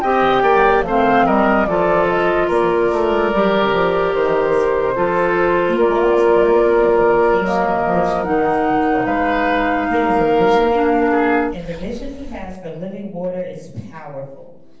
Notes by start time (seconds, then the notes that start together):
0.00 C4 G4 D#5 G5
0.42 A#3 D5
0.84 A3 C4 C5 F5
1.26 G3 A#4 D#5
1.65 F3 F4 A4 D5
2.08 D#5
2.47 A#3 A#4 D5
2.91 A3
3.32 G3 G4
3.72 F3
4.14 D#3 C5
4.95 F3 F4 A4
5.76 A#3 A#4 D5
7.40 F#3 A#3 D#5
7.85 F3
8.23 D#3 D#4 F#5
9.05 G#3 B4 F5
9.91 A#3 A#4
10.73 D4
11.10 G#4